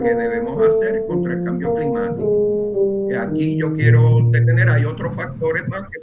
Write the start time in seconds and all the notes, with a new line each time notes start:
0.00 A#3
0.55 A3
1.08 F3
1.63 A#3
2.19 G#3
2.73 G3
3.27 D#3
3.79 A#2